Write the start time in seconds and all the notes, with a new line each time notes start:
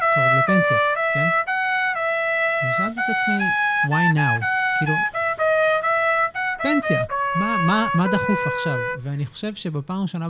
0.00 E5
0.47 D5
0.96 E5
1.46 F#5
1.95 E5
2.96 F#5
3.39 G#5
3.90 A5
4.16 G#5
4.41 F#5
4.85 G#5
5.13 E5
5.38 D#5
5.82 E5
6.34 F#5
6.59 E5
6.82 D#5
7.09 C#5
8.04 B4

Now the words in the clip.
קרוב לפנסיה, כן? ושאלתי את עצמי, why now? כאילו, פנסיה, מה, מה, מה דחוף עכשיו? ואני חושב שבפעם הראשונה